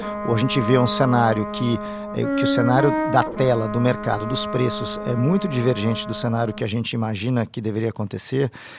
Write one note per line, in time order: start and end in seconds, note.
0.00 2.19 G#3
2.19 2.74 C#4
2.74 3.30 D#4
3.35 6.63 G#3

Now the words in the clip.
ou a gente vê um cenário que, é, que o cenário da tela, do mercado, dos preços é muito divergente do cenário que a gente imagina que deveria acontecer,